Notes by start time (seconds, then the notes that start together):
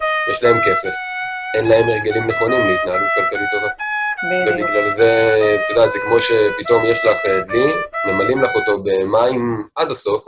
0.00 D#5
0.43 E5
0.84 F#5
1.64 G#5
2.09 F#5
2.29 E5
2.48 D#5
2.92 E5
3.33 F#5
3.78 G#5
4.17 F#5
4.60 E5
4.97 F#5
5.40 D#5
5.83 B4
6.64 E5
7.48 D5
7.92 E5
8.35 F#5